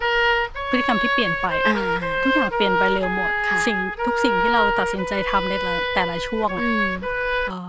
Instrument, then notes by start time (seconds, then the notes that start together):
oboe
0.00 A#4
0.54 C#5
1.49 C5
1.74 A#4
2.01 C5
2.50 A#4
3.00 G#4
3.97 A#4
4.97 B4
6.47 C#5
7.01 B4